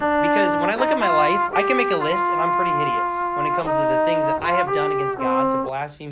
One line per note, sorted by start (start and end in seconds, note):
0.00 0.73 D4
0.79 1.01 D#4
1.01 1.51 F4
1.52 2.00 G4
2.00 3.64 F4
3.66 4.41 D#4
4.42 4.67 F4
4.67 5.17 G4
5.17 5.67 C4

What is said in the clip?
Because when I look at my life, I can make a list and I'm pretty hideous when it comes to the things that I have done against God to blaspheme